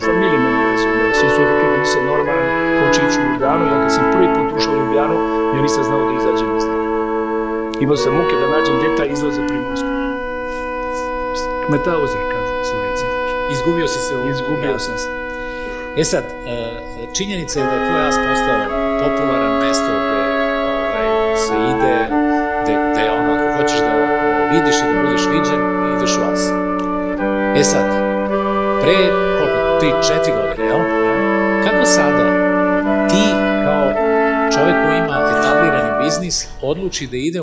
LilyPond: <<
  \new Staff \with { instrumentName = "flute" } { \time 4/4 \tempo 4 = 53 cis''4 b'2 a'4 | cis''2. fis''4~ | fis''1~ | fis''2.~ fis''8 gis''8~ |
gis''8 e''2~ e''8 fis''16 g''16 fis''8~ | fis''2 d''2 | b'4 d''4 e''4 cis''4 | d''4 e''2 d''4 | }
  \new Staff \with { instrumentName = "oboe" } { \time 4/4 a'2 gis'4 e'4 | a'2. cis''4 | b'1~ | b'2.~ b'8 dis''8~ |
dis''8 cis''2. a'8~ | a'1 | g'4 b'2 a'4~ | a'4 b'4 a'8 g'8 fis'4 | }
  \new Staff \with { instrumentName = "clarinet" } { \time 4/4 e'4 fis'4 e'8 d'8 cis'4 | e'2. fis'8 e'8 | d'8 cis'8 dis'2.~ | dis'2.~ dis'8 gis'8~ |
gis'2~ gis'8 a'8 e'8 d'8~ | d'1~ | d'4 g'2 e'4 | d'2 cis'4 a4 | }
  \new Staff \with { instrumentName = "bassoon" } { \time 4/4 a4 d4 e4 a,4 | a2. ais4 | b1~ | b2.~ b8 c'8~ |
c'8 cis'2 a4 d'8~ | d'8 d4. fis2 | g4. fis8 e4 a8 g8 | fis4 g4 a4 d4 | }
>>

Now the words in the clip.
familije meni je razumela. Svi su rekli da nisam normalan ko će ići u Ljubljanu. Ja kad sam prvi put ušao u Ljubljanu, ja nisam znao da izađem iz nje. Imao sam muke da nađem gde taj izlaz za Primorsku. Kmetauzer, kažu slovenci. Izgubio si se u Izgubio gradu. sam se. E sad, e, činjenica je da je tvoj as postao popularan mesto gde ovaj, se ide, gde, gde ono, ako hoćeš da e, vidiš i da budeš viđen, ideš u as. E sad, pre koliko, tri, četiri godine, jel? Ja? Kako sada ti kao čovek koji ima etablirani biznis odluči da ide